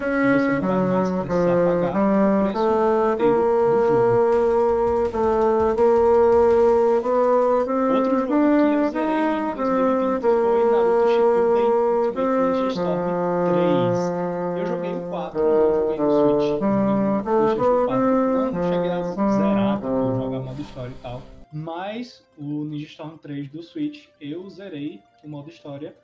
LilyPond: \new Staff \with { instrumentName = "bassoon" } { \time 4/4 \tempo 4 = 94 cis'4 fis4 f4 g4 | a4 ais2. | a4 ais2 b4 | c'4 d'4 dis'4 c'4 |
ais2. c'4 | f1 | dis4 d4 g4 a8 b8 | c'4 f4 g4 c4 | }